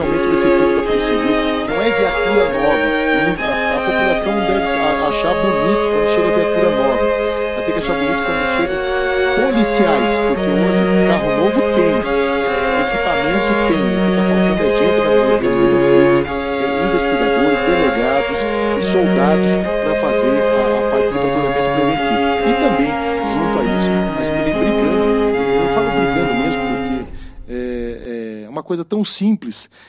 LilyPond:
<<
  \new Staff \with { instrumentName = "violin" } { \time 4/4 \tempo 4 = 71 cis''4 dis''4 f''4 g''4 | gis''8 g''8 f''4 dis''2~ | dis''4~ dis''16 f''4 fis''4 f''8.~ | f''16 dis''2 f''4.~ f''16~ |
f''16 dis''2 cis''4 f''8.~ | f''2~ f''16 dis''4.~ dis''16~ | dis''4 f''2. | dis''2 f''2 | }
  \new Staff \with { instrumentName = "violin" } { \time 4/4 gis'2 cis''2 | dis''4. cis''4. c''4~ | c''4~ c''16 cis''2~ cis''8.~ | cis''4~ cis''16 c''4 cis''4.~ cis''16~ |
cis''4~ cis''16 c''4 gis'4 cis''8.~ | cis''2.~ cis''16 c''8.~ | c''4 cis''4 gis'4 ais'4~ | ais'4 gis'2. | }
  \new Staff \with { instrumentName = "viola" } { \time 4/4 f'4 dis'4 ais'8 gis'8 ais'4 | gis'1~ | gis'2~ gis'16 fis'4 gis'8.~ | gis'16 ais'4 gis'2 ais'8.~ |
ais'4~ ais'16 gis'4 f'4 gis'8.~ | gis'4~ gis'16 ais'2 gis'8.~ | gis'2 cis'2~ | cis'4 c'4 cis'4 c'4 | }
  \new Staff \with { instrumentName = "cello" } { \time 4/4 cis'4 c'4 ais4 dis'4 | c'4 cis'4 gis2~ | gis4~ gis16 cis'8 c'8 ais4 gis8.~ | gis16 fis4 gis4 cis'8 c'8 ais8 gis16~ |
gis16 fis4 gis4 cis4 cis'8.~ | cis'8. c'8 ais8 gis8 fis4 gis8.~ | gis4 cis4 cis'8 c'8 ais8 gis8 | fis8 dis8 gis4 cis2 | }
>>